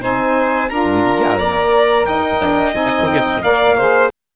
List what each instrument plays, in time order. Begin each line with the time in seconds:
0.00 bassoon C4, saxophone D#4, violin C5, trumpet G#5
0.69 bassoon D4, saxophone F4, violin A#4, trumpet A#5
1.38 bassoon A#3, saxophone A#4, violin D5
2.05 bassoon D#4, violin D#5, trumpet G5
2.40 bassoon D4
2.72 bassoon C4, saxophone D#4, trumpet G#5
3.06 trumpet G5
3.42 bassoon A#3, saxophone A#4, violin D5, trumpet F5
3.77 saxophone G#4, violin C5